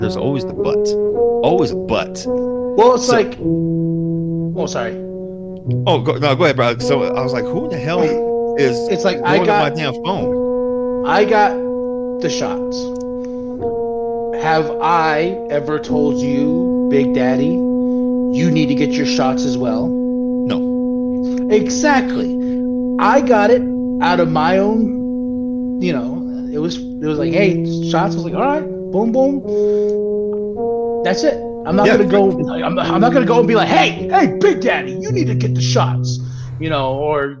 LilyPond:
\new Staff \with { instrumentName = "tuba" } { \time 4/4 \tempo 4 = 53 fis8 gis8 ais8 fis8 b4 e4 | fis4 b,4 b4 ais4~ | ais4 b2. | ais2 b2~ |
b1~ | b1 | e4 fis4 gis4 ais4 | b4 e4 fis4 b,4 | }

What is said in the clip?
there's always the but, always a but. Well, it's So- like, oh, sorry. Oh, go, no, go ahead, bro. So I was like, who in the hell is It's like I got my damn phone? I got the shots. Have I ever told you, Big Daddy, you need to get your shots as well? No. Exactly. I got it out of my own, you know, it was it was like, hey, shots. I was like, all right, boom, boom. That's it. I'm not Yeah. gonna go. I'm, I'm not gonna go and be like, hey, hey, Big Daddy, you need to get the shots, you know, or